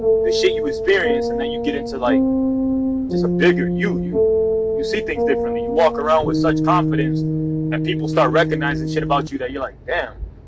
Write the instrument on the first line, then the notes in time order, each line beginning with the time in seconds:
tuba
0.00 A3
1.03 A#3
2.06 C4
3.09 F3
4.12 A3
5.15 A#3
6.23 D#3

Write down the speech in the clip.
the shit you experience, and then you get into like just a bigger you. You you see things differently. You walk around with such confidence, and people start recognizing shit about you that you're like, damn.